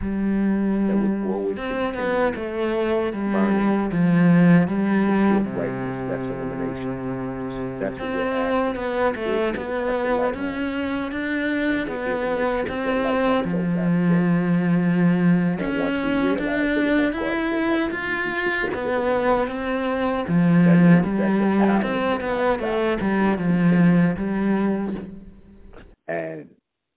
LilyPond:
\new Staff \with { instrumentName = "cello" } { \time 4/4 \tempo 4 = 77 g2 c'8 b8 a4 | g4 f4 g4 c4~ | c2~ c16 c'4 b8 a16~ | a16 b4 cis'4 d'4 b8.~ |
b16 c'4 f2~ f8. | cis'4 d'4 e'4 f'4 | b4 c'4 f4 g4 | c'8 b8 a8 g8 f4 g4 | }